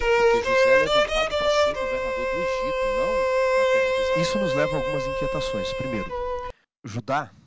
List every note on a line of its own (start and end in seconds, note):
0.00 0.42 A#4
0.43 0.86 C5
0.86 1.07 D5
1.08 1.29 D#5
1.30 1.74 D5
1.74 6.08 C5
6.08 6.50 B4